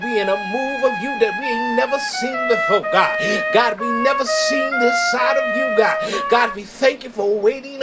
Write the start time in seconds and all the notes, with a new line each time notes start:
0.00 G#5
1.41 A5
1.87 G#5
2.12 F#5
2.33 E5
2.82 D#5
3.78 C#5
4.26 D#5
4.70 F5
5.17 D#5
6.11 C#5